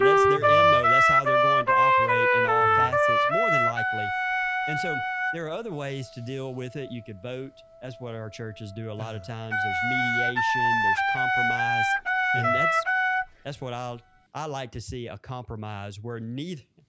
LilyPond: \new Staff \with { instrumentName = "trumpet" } { \time 4/4 \tempo 4 = 145 g'4 d''4 e''4 d''4 | c''4 b'4 a'4 d''4 | e''4 fis''2.~ | fis''4 e''2.~ |
e''1~ | e''2. fis''4~ | fis''4 a''4. g''8 fis''4 | g''4 fis''4 e''4 fis''4 | }